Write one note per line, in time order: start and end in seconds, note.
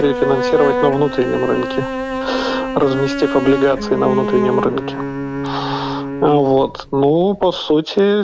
0.00 0.93 B3
0.93 2.80 C4
2.83 3.77 C#4
3.77 4.68 G#3
4.68 6.56 C#3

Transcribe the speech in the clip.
рефинансировать на внутреннем рынке разместив облигации на внутреннем рынке. Вот. Ну, по сути,